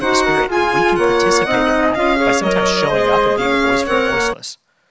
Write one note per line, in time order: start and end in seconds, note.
0.00 0.47 D#4
0.00 0.49 F#4
0.00 0.24 C5
0.00 0.48 F#5
0.24 0.48 A#4
0.47 0.95 F4
0.47 1.46 F4
0.47 0.97 G#4
0.47 0.95 G#5
0.95 1.45 A#3
0.95 1.45 C#5
0.95 1.91 F#5
1.45 1.93 C4
1.45 1.95 D#4
1.45 2.17 D#5
1.94 2.41 C#4
1.94 2.16 F4
1.94 2.42 F5
2.16 2.40 G#4
2.16 2.89 C#5
2.41 2.89 F#3
2.41 2.90 A#4
2.41 3.37 D#5
2.89 3.38 G#3
2.89 3.85 G#4
2.89 3.37 C5
3.37 3.86 C#4
3.37 4.33 C#5
3.37 3.85 F5
3.85 4.11 C4
3.85 4.33 A#4
3.85 4.33 F#5
4.11 4.33 A#3